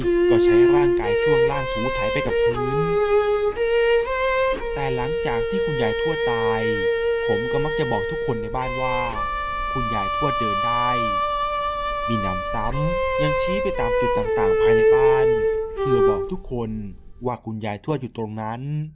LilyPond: \new Staff \with { instrumentName = "viola" } { \time 4/4 \tempo 4 = 118 f'2 ais'4 c''4~ | c''8 ais'8 gis'2 ais'4 | c''4 ais'2.~ | ais'1~ |
ais'4 c''4 d''2~ | d''1~ | d''4 c''2 b'4 | a'2. g'4 | }